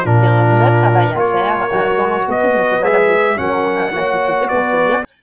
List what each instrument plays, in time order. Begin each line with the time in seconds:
0.00 tuba A#2, trombone D4, horn F4, trumpet A#4
1.14 tuba A#3, trombone F4, horn A#4, trumpet C#5
1.72 tuba F#3, trombone F#4
2.27 tuba B3, horn B4, trumpet D#5
2.82 tuba G#3, trombone G#4, trumpet E5
3.36 tuba F#3, trombone C#4, horn A#4, trumpet F#5
3.92 tuba A#3, trombone F#4, horn C#5
4.48 tuba B3, horn B4, trumpet D5